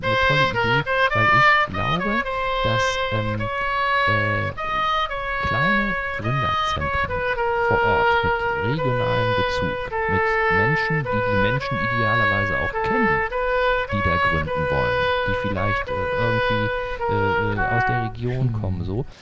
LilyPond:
\new Staff \with { instrumentName = "oboe" } { \time 4/4 \tempo 4 = 106 c''4 ais'8 c''8 d''4 dis''8 cis''8 | c''2 cis''2 | dis''4 cis''2 dis''4 | cis''8 b'8 ais'2~ ais'8 b'8~ |
b'4. a'2 b'8~ | b'8 cis''2 a'4 b'8~ | b'8 cis''4 b'2 cis''8 | b'2 ais'4 fis'4 | }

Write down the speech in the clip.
ne tolle Idee, weil ich glaube, dass ähm, äh, kleine Gründerzentren vor Ort mit regionalem Bezug, mit Menschen, die die Menschen idealerweise auch kennen, die da gründen wollen, die vielleicht äh, irgendwie äh, äh, aus der Region Mhm. kommen, so,